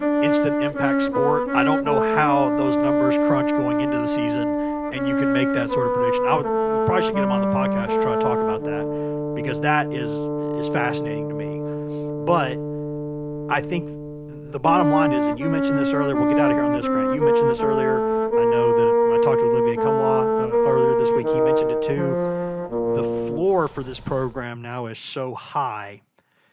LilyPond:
\new Staff \with { instrumentName = "bassoon" } { \time 4/4 \tempo 4 = 82 d'4 cis'8 b8 cis'8 a8 d'4~ | d'2~ d'8. cis'4 b16~ | b8. a4 g4 a4 d16~ | d1~ |
d1 | d'4 cis'4 d'4 c'8 ais8 | a4 ais2 a4 | ais4 dis4 f4 ais,4 | }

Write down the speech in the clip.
instant impact sport. I don't know how those numbers crunch going into the season and you can make that sort of prediction. I would we probably should get him on the podcast to try to talk about that because that is is fascinating to me. But I think the bottom line is, and you mentioned this earlier. We'll get out of here on this, Grant. You mentioned this earlier. I know that when I talked to Olivier Nkamhoua uh, earlier this week, he mentioned it too. The floor for this program now is so high